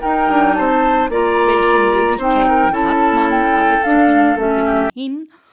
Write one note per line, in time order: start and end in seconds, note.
0.00 1.10 D#4
0.00 0.29 D#4
0.00 0.55 A#4
0.00 0.54 G5
0.29 0.57 D4
0.54 1.09 C4
0.54 1.10 C5
0.54 1.08 A5
1.09 2.17 A#3
1.09 2.19 F4
1.09 2.17 D5
1.09 2.21 A#5
2.17 2.71 C4
2.17 2.71 D#4
2.17 2.45 C5
2.17 2.74 G5
2.47 2.71 A#4
2.71 3.80 C#4
2.71 3.80 E4
2.71 4.62 A4
2.71 3.28 A5
3.30 3.83 G5
3.83 4.35 D4
3.83 4.37 D4
3.83 4.37 F5
4.35 4.89 A3
4.35 4.90 C#4
4.35 4.90 E5
4.65 4.90 G4